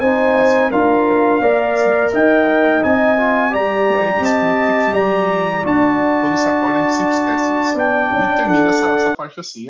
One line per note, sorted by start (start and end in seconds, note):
0.00 0.71 C4
0.00 0.72 D#4
0.00 0.70 C5
0.00 0.71 G#5
0.70 1.40 D4
0.70 1.42 F4
0.70 1.41 A#4
0.70 2.12 F5
1.40 2.10 A#3
1.40 2.81 A#4
1.40 2.11 D5
2.12 2.83 D#4
2.12 3.52 D#5
2.12 2.83 G5
2.81 3.54 C4
2.81 3.16 D#4
2.81 3.54 G#5
3.17 3.50 F4
3.50 4.19 G3
3.50 5.62 G4
3.50 4.22 D5
3.50 4.24 A#5
4.19 4.90 C4
4.19 4.93 D#5
4.19 4.94 A5
4.92 5.62 G3
4.92 8.46 D5
4.92 5.64 A#5
5.63 7.74 D4
5.63 7.75 F#4
5.63 7.78 A5
7.74 8.10 B3
7.74 9.15 D4
7.74 8.48 G5
8.11 8.46 C#4
8.46 9.15 D4
8.46 9.15 A4
8.46 9.15 F#5